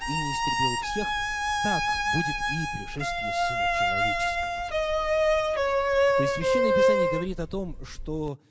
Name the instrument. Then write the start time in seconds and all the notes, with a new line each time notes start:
violin
0.00 A#5
0.82 G#5
3.00 F5
4.70 D#5
5.56 C#5
6.41 C5